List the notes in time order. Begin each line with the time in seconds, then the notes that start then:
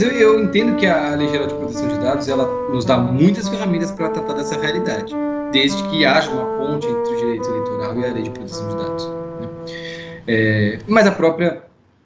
0.00 C#4
0.57 D4
1.14 D3
1.72 D4
2.27 B3
2.83 F#3
3.42 G3
3.96 A3
5.08 D4
5.67 G3
6.24 A3
6.80 A#3
7.36 B3
7.93 B2
8.49 E3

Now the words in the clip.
Eu, eu entendo que a, a Lei Geral de Proteção de Dados ela nos dá muitas ferramentas para tratar dessa realidade, desde que haja uma ponte entre o direito eleitoral e a Lei de Proteção de Dados. Né? É, mas a própria